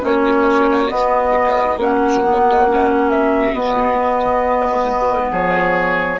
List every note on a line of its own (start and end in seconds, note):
0.00 0.90 A#3
0.00 0.88 C#4
0.00 5.31 F#4
0.00 0.89 C#5
0.88 1.76 B3
0.88 1.77 D#5
1.76 3.53 A#3
1.76 2.23 C#4
1.76 3.10 F#5
2.23 2.67 B3
2.67 3.54 C#4
3.10 3.53 E5
3.53 5.30 B3
3.53 6.18 B3
3.53 5.30 D#5
5.31 6.19 F3
5.31 6.19 G#4
5.31 6.19 C#5